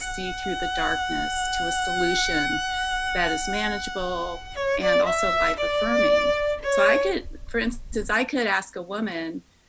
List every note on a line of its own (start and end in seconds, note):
0.00 4.55 F#5
4.55 4.81 C#5
4.81 5.05 D5
5.05 5.56 E5
5.57 6.58 D5
6.63 7.14 C#5